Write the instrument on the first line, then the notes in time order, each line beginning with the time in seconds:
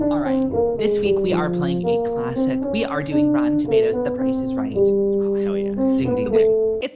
tuba
0.00 D4
0.23 C4
0.53 A#3
0.77 G#3
1.03 G3
1.31 F3
1.83 A#3
2.35 C4
2.61 C#4
3.11 D4
3.68 A3
3.93 B3
4.18 C4
4.74 G3
5.77 C4
6.05 B3
6.30 A3